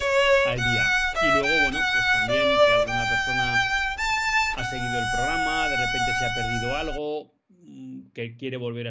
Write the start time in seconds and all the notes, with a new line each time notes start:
0.00 C#5
0.57 F#5
1.15 E5
1.43 G5
1.72 F#5
2.28 D5
2.87 G5
3.97 A5
4.57 F#5